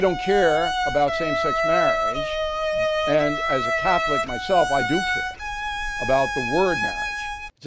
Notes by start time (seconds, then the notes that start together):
0.00 F#5
1.07 E5
2.13 D#5
3.19 E5
4.28 F#5
5.39 G#5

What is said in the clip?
don't care about same sex marriage, and as a Catholic myself, I do care about the word marriage. It's